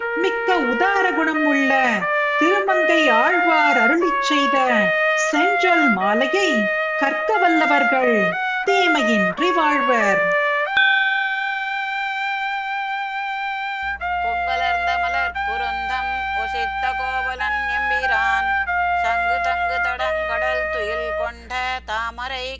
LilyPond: \new Staff \with { instrumentName = "trumpet" } { \time 4/4 \tempo 4 = 90 ais'2 dis''4 d''4 | dis''4 f''4 cis''4 dis''4 | f''4 dis''2 f''4 | dis''8 fis''8 f''8 dis''8 cis''4 d''4 |
g''1~ | g''4 f''2 g''4~ | g''2 gis''4 g''4 | f''2 dis''2 | }